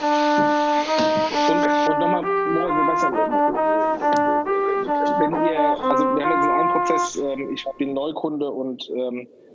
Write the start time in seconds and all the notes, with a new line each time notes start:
0.00 D4
0.86 D#4
1.33 D4
2.22 G4
2.68 F4
3.14 D#4
3.30 D4
3.55 D#4
4.01 D4
4.45 G4
4.86 D4
5.35 D#4
5.55 D4
5.80 C4
6.22 F4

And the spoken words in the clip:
Und, und nochmal, Moritz Sebastian, wenn ihr, also wir haben jetzt einen Prozess, ähm, ich bin Neukunde und ähm,